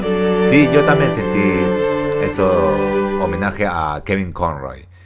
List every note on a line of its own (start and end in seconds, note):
0.00 0.57 F#3
0.00 3.50 D4
0.00 0.60 A4
0.00 1.17 D5
0.57 1.15 E3
0.57 1.18 G4
1.19 1.76 F#3
1.19 2.35 A4
1.19 2.34 C5
1.78 2.34 D3
2.34 3.49 G3
2.34 3.51 G4
2.34 3.51 B4